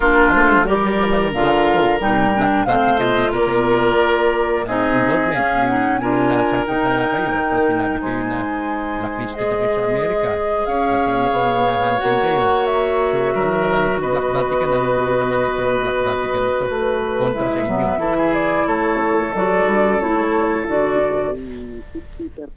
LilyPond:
<<
  \new Staff \with { instrumentName = "flute" } { \time 4/4 \tempo 4 = 90 ais'8 c''8 d''4 f''4 g''4 | f''8 dis''8 d''2 dis''4 | f''8 fis''8 gis''4 g''2 | gis''2 dis''2 |
f''2 fis''4 e''4~ | e''4 dis''2.~ | dis''4 b'4 e''4. d''8 | cis''4 d''4 cis''4 d''4 | }
  \new Staff \with { instrumentName = "oboe" } { \time 4/4 f'4 ais'2. | c''4 ais'2 gis'4~ | gis'4 ais'2. | c''1 |
cis''1 | ais'4 b'2.~ | b'2. a'16 gis'8. | a'1 | }
  \new Staff \with { instrumentName = "clarinet" } { \time 4/4 d'4 g'4 f'4 dis'8 d'8 | c'8 f'2~ f'8 dis'4 | cis'8 dis'8 f'4 dis'2~ | dis'2 gis'2~ |
gis'2 fis'2~ | fis'1~ | fis'2 e'8 b8 e'4~ | e'4 fis'4 e'4 fis'4 | }
  \new Staff \with { instrumentName = "bassoon" } { \time 4/4 ais8 a8 g4 d4 g4 | a4 ais2 c'4 | cis'4 d'4 dis'4 dis4 | gis1 |
cis'4 b4 ais2 | fis4 b2.~ | b4 a4 gis8 fis8 e4 | a4 fis8 g8 a4 d4 | }
>>